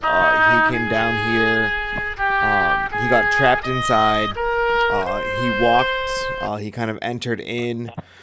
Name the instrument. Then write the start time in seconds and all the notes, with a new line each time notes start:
oboe
0.02 D#4
0.72 G#4
2.17 G4
2.91 G#4
3.62 D#5
4.35 A#4
5.05 C5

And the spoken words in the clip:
Uh, he came down here. Um, he got trapped inside. Uh, he walked. Uh, he kind of entered in.